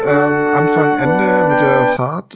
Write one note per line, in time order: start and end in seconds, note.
0.00 1.01 D4
0.00 0.99 F#4
0.00 0.97 A4
0.00 1.49 F#5
0.99 1.97 B3
0.99 1.96 D4
0.99 1.97 B4
1.49 1.97 G5